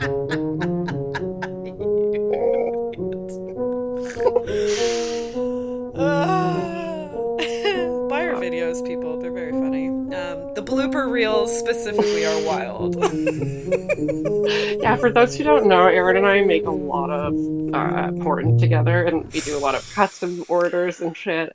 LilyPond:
\new Staff \with { instrumentName = "tuba" } { \time 4/4 \tempo 4 = 101 cis8 dis8 f8 cis8 fis4 gis4 | ais4 fis4 b4 ais8 gis8 | ais4 b4 e4 fis4 | ais4 b2. |
c'4 cis'4 c'4 ais4 | gis4 fis8 f8 dis8 cis8 fis8 dis8 | gis4 cis4 a4 ais8 gis8 | fis8 f8 dis4 f4 ais,4 | }